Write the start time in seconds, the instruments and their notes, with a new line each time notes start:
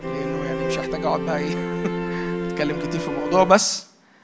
0.00 cello E3, viola C4, violin G4 C5
0.88 cello F3, violin A4
1.31 violin F4
2.66 cello E3, viola D4, violin B4
3.05 cello D3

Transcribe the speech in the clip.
لأنه يعني مش هحتاج أقعد بقى إيه أتكلم كتير في الموضوع. بس